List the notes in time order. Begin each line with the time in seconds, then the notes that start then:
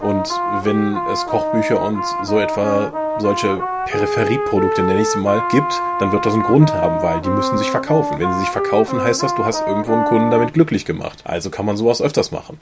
0.00 D#4
0.29 F4
0.65 G4
0.94 F4
1.27 D#4
1.93 F4
2.27 D#4
2.61 C#4
2.92 D#4
3.23 F4
3.58 F#4
3.91 G#4
4.56 A4
5.25 F4
6.58 D#4
7.22 C4
7.85 D4
8.21 F4
8.54 G4
8.87 C4
9.18 F4
9.52 D#4
9.86 D4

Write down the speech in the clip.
Und wenn es Kochbücher und so etwa solche Peripherieprodukte, nenne ich sie mal, gibt, dann wird das einen Grund haben, weil die müssen sich verkaufen. Wenn sie sich verkaufen, heißt das, du hast irgendwo einen Kunden damit glücklich gemacht. Also kann man sowas öfters machen.